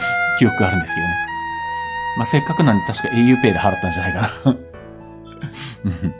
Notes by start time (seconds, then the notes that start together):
0.00 F5
0.44 F#5
0.87 G#5
1.27 A#5
2.95 G#5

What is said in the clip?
記憶があるんですけどね。まあ、せっかくなんで確か auPay で払ったんじゃないかな